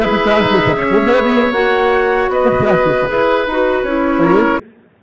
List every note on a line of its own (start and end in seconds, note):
0.00 0.37 E4
0.00 1.53 G#4
0.00 0.75 B4
0.00 1.52 E5
0.39 0.77 D#4
0.77 1.14 C#4
0.77 2.31 C#5
1.14 1.52 B3
1.52 2.28 A#3
1.52 3.07 F#4
1.52 2.29 F#5
2.28 3.05 B3
2.28 4.22 B4
2.28 3.08 D#5
3.07 3.46 E4
3.07 3.45 G#4
3.07 3.83 B4
3.46 3.83 D#4
3.46 3.87 F#4
3.83 4.60 C#4
3.83 4.60 E4
3.83 4.60 C#5
4.22 4.60 A#4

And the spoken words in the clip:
يأخذ ثلاث نسخ. مو ثلاثين بس ثلاث نسخ. طيب؟